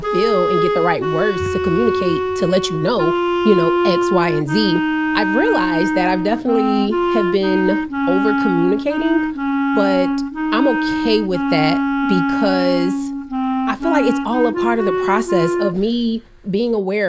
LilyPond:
\new Staff \with { instrumentName = "clarinet" } { \time 4/4 \tempo 4 = 122 gis'2 fis'2~ | fis'2 f'2~ | f'4 dis'2.~ | dis'4 c'4 f'4 dis'4 |
cis'2 dis'4 cis'4~ | cis'4 dis'2 cis'4~ | cis'2. c'4 | cis'4 dis'8 f'8 fis'4 f'4 | }